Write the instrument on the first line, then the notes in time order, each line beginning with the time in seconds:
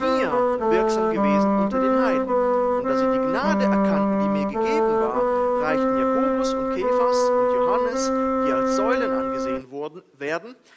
bassoon
0.00 C4
0.29 B3
0.59 A3
1.14 G3
1.70 C4
2.26 B3
2.83 C4
3.42 G3
4.52 A3
5.12 B3
5.66 C4
6.80 B3
7.90 C4